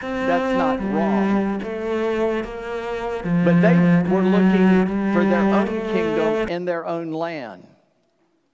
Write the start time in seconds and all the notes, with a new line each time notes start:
0.01 C4
0.78 G3
1.63 A3
2.44 A#3
3.24 F3
4.06 F#3
4.86 G3
5.66 A3